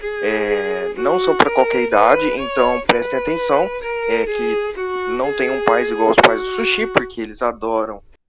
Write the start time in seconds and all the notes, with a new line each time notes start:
0.00 G#4
0.97 F#4
1.43 A#4
1.90 B4
2.37 C#5
2.87 B4
3.81 A#4
4.26 G#4
4.76 F#4
5.22 G#4
6.18 F#4